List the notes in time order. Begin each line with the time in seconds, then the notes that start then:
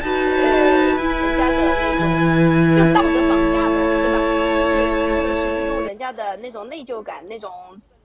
0.00 D#4 F#4 B4 A5
0.96 E4 G#5
1.98 E3
2.94 A3 C#5 A5